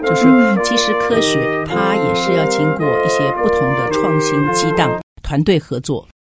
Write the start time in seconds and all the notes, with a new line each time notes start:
0.00 A3 C4 C5 F5
0.53 A#3 F4 A#4 D5
1.10 D#3 G4 D#5
1.69 F3 C4 A4 F5
2.24 G3 A#4
2.78 A3 F4 C5 D#5
3.34 A#3 A#4 D5
3.86 D#3 G4 C5
4.43 F3 F4 A4
4.76 D#4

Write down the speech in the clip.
就是其实科学它也是要经过一些不同的创新激荡、团队合作，